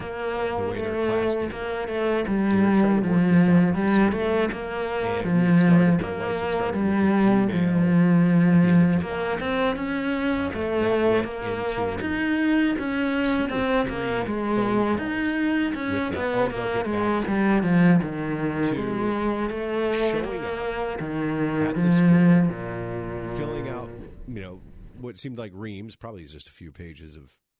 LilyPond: \new Staff \with { instrumentName = "cello" } { \time 4/4 \tempo 4 = 80 ais4 a4 ais8 a8 g4 | f4 g8 a8 ais4 f4 | ais4 g4 f2 | ais8 c'8 cis'4 a4 ais4 |
dis'4 cis'4 c'8 ais8 gis4 | dis'4 cis'8 b8 ais8 gis8 g8 f8 | dis4 gis4 a4 ais4 | dis4 f4 ais,2 | }